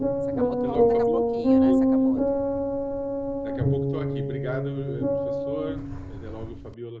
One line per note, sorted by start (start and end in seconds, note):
0.00 0.36 C#4
0.36 0.72 B3
0.75 1.44 A#3
1.44 2.15 C4
2.17 3.60 C#4
3.60 5.00 C#3
5.00 5.72 C#4